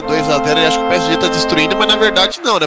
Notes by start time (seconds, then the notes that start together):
0.00 A3 C4 C5 F5
1.19 D#5